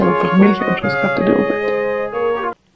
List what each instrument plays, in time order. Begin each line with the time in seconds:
0.00 tuba C#4, trombone F4, horn G#4, trumpet C#5
0.39 tuba F#3, trombone F#4, horn A#4
0.59 horn C5, trumpet D#5
0.80 tuba C#3, trombone G#4, horn C#5, trumpet F5
1.20 tuba G#3, trumpet D#5
1.61 horn C5
2.12 tuba A#3, horn A#4, trumpet C#5
2.35 trombone G4
2.42 trombone F4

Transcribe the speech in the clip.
habe einfach Milchanschuss gehabt in dem Moment.